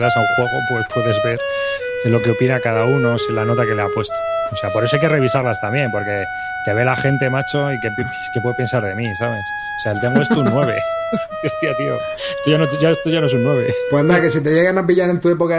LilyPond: \new Staff \with { instrumentName = "clarinet" } { \time 4/4 \tempo 4 = 133 f''4 fis''4 dis''4 cis''4 | b'2 ais'4 gis'4~ | gis'4 e''4 dis''4. e''8 | fis''1~ |
fis''1 | gis''2 fis''4 e''4~ | e''4 dis''2 cis''4~ | cis''4 b'2 ais'4 | }